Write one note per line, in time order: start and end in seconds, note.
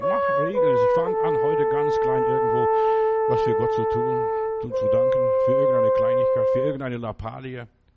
0.00 0.51 C#5
0.53 1.04 B4
1.04 4.70 A4
4.70 6.79 C5